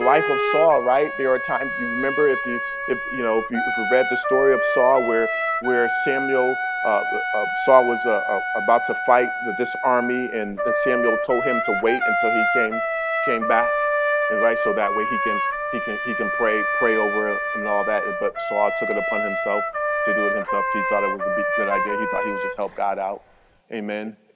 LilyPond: \new Staff \with { instrumentName = "trumpet" } { \time 4/4 \tempo 4 = 85 gis'4 cis''2.~ | cis''4 fis''4 d''4 e''4 | fis''1~ | fis''2. d''4 |
e''8 f''16 g''16 f''4 e''4 d''4~ | d''4 cis''4 d''2~ | d''2 e''2 | d''4 c''4 d''8. c''16 b'4 | }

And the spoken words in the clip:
life of Saul, right? There are times you remember if you if you know if you if you read the story of Saul where where Samuel uh, uh, Saul was uh, uh about to fight this army, and, and, Samuel told him to wait until he came came back, right? So that way he can he can he can pray pray over him and all that. But Saul took it upon himself to do it himself. He thought it was a good idea. He thought he would just help God out. Amen.